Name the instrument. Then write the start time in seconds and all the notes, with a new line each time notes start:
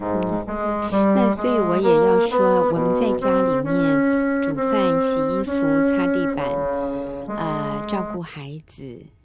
bassoon
0.00 G#2
0.47 G#3
0.90 G3
1.36 G#3
1.83 A#3
2.30 B3
2.73 B2
3.20 C4
3.63 C#4
4.55 C4
5.45 C#4
6.36 C#3
7.27 G#3